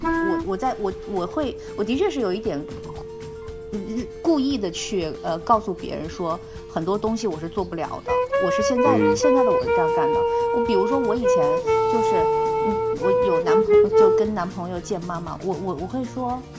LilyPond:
\new Staff \with { instrumentName = "saxophone" } { \time 4/4 \tempo 4 = 134 e'4 a'2.~ | a'1~ | a'1~ | a'1~ |
a'2 b'8 cis''4 b'8 | ais'8 b'4 ais'2~ ais'8~ | ais'4 b'4 a'2~ | a'4 b'4 a'8 gis'8 a'4 | }